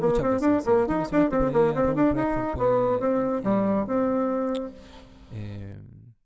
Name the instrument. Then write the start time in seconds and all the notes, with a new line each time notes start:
bassoon
0.00 A#3
0.21 C4
0.40 D4
0.65 A#3
0.86 D#4
1.11 D4
1.30 C4
1.52 A#3
1.74 C4
1.95 D4
2.15 D#4
2.57 B3
2.99 C4
3.43 G3
3.86 C4